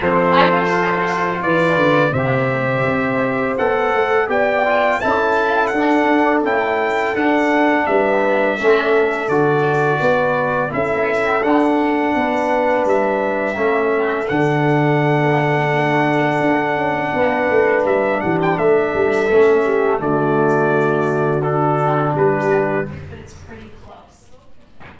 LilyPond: <<
  \new Staff \with { instrumentName = "trumpet" } { \time 4/4 \tempo 4 = 84 c''2 d''4 e''4~ | e''4 fis''4 g''4 a''4 | fis''4 g''4 fis''4 e''4~ | e''4 d''2 e''4 |
fis''2 e''2 | fis''1~ | fis''4 e''8 fis''16 g''16 e''2 | d''2 a'4 b'4 | }
  \new Staff \with { instrumentName = "horn" } { \time 4/4 a'2 b'4 c''4~ | c''2 d''4 a'4~ | a'2. b'4 | a'2 b'4 a'4~ |
a'4 b'2 a'4~ | a'1 | b'4. g'8 a'4. g'8 | fis'2. g'4 | }
  \new Staff \with { instrumentName = "trombone" } { \time 4/4 c'4 f'2 g'4~ | g'4 a'4 g'8 f'8 e'4 | d'4 e'4 d'2 | cis'4 fis'2 e'4 |
d'2. cis'4 | d'1~ | d'2. cis'4 | a2 d'2 | }
  \new Staff \with { instrumentName = "tuba" } { \time 4/4 f2 e8 d8 c4 | c'4 b8 a8 b4 cis'4 | d'4 cis'4 d'4 g4 | a4 d4 b4 cis'4 |
d'4 b4 g4 a4 | d2. d'8 cis'8 | b8 a8 g8 e8 a8 g8 a4 | d2. g4 | }
>>